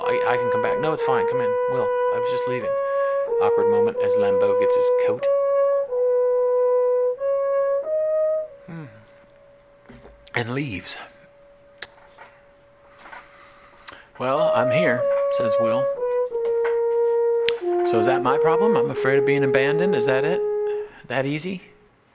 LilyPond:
\new Staff \with { instrumentName = "horn" } { \time 4/4 \tempo 4 = 92 b'4. ais'8 b'2 | cis''4 ais'4 b'2 | cis''4 b'2 cis''4 | dis''4 cis''2.~ |
cis''1~ | cis''2 dis''4 cis''4~ | cis''8 b'8 ais'2 f'4 | ais'4 gis'2. | }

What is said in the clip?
I, I can come back. No, it's fine. Come in. Will. I was just leaving. Awkward moment as Lambeau gets his coat. Hmm. And leaves. Well, I'm here, says Will. So is that my problem? I'm afraid of being abandoned? Is that it? That easy?